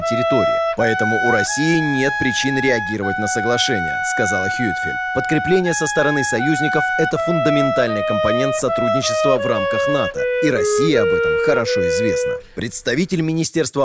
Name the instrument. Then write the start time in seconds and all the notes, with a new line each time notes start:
clarinet
0.00 E5
0.78 F#5
1.47 G#5
3.01 F#5
5.63 G#5
6.38 F#5
7.14 E5
7.85 D#5
8.66 E5
9.02 D#5
9.37 C#5
10.15 B4
10.53 G#4
10.90 A#4
11.64 B4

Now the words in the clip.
территории. Поэтому у России нет причин реагировать на соглашение, сказала Хьюитфельд. Хьюитфельд. Подкрепление со стороны союзников– это фундаментальный компонент сотрудничества в рамках НАТО, и Россия об этом хорошо известна. Представитель Министерства